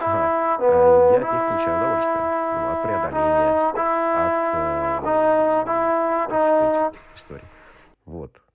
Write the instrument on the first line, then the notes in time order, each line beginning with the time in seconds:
trombone
0.00 E4
0.59 B3
1.21 E4
3.11 D#4
3.76 E4
5.04 D#4
5.66 E4
6.29 D#4